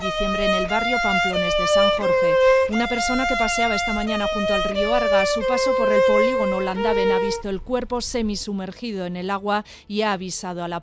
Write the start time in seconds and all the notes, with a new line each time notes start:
0.00 D#5
0.69 F5
1.32 D5
2.01 C5
2.72 F5
4.06 D#5
4.74 D5
5.40 C5
6.74 A#4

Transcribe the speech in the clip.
diciembre en el barrio Pamplones de San Jorge. Una persona que paseaba esta mañana junto al río Arga a su paso por el polígono Landaven ha visto el cuerpo semisumergido en el agua y ha avisado a la